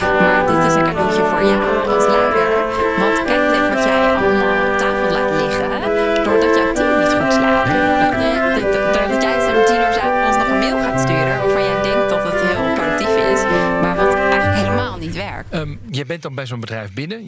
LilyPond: <<
  \new Staff \with { instrumentName = "flute" } { \time 4/4 \tempo 4 = 129 g'2 a'4 b'8 c''8 | d''4 c''2 d''4 | e''4 d''2.~ | d''8 e''4 c''4 d''4 e''8~ |
e''8 g''4 e''4 d''4 e''8~ | e''8 f''4 g''4 e''4.~ | e''8 d''2~ d''8 e''4~ | e''4 d''2. | }
  \new Staff \with { instrumentName = "oboe" } { \time 4/4 d'4 e'4 d'2 | e'2 a'4 g'4~ | g'1~ | g'8 b'4 a'4 g'4.~ |
g'2 c''8 b'4 c''8~ | c''4. d''4. c''16 b'16 c''8~ | c''8 b'2~ b'8 a'8 gis'8 | a'2 g'2 | }
  \new Staff \with { instrumentName = "cello" } { \time 4/4 b2 a4 g8 a8 | b4 a4 e'4 d'4 | c'4 b2.~ | b8 e'2 d'4 c'8~ |
c'8 d'4 e'8 f'8 g'4.~ | g'8 a'4 g'2~ g'8~ | g'2~ g'8 f'8 e'8 d'8 | c'2 b8 c'8 d'8 b8 | }
  \new Staff \with { instrumentName = "tuba" } { \time 4/4 g8 fis8 e4 fis4 g4 | gis4 a2 b4 | c'4 g2.~ | g8 gis4 a4 b4 c'8~ |
c'8 b4 c'4 g4 c'8 | b8 a4 b4 c'4 c8~ | c8 g2~ g8 c'8 b8 | a8 g8 f4 g4 g,4 | }
>>